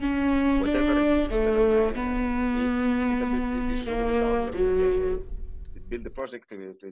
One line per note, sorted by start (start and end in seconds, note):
0.00 0.65 C#4
0.65 1.29 D4
1.30 1.94 A3
1.94 3.86 B3
3.86 4.50 A#3
4.54 5.18 F#3